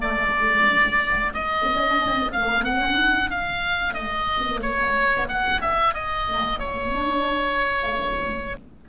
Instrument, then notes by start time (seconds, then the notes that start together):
oboe
0.01 D5
1.33 D#5
2.32 F5
2.64 F#5
3.30 F5
3.94 D#5
4.62 C#5
5.28 F#5
5.61 E5
5.93 D#5
6.59 C#5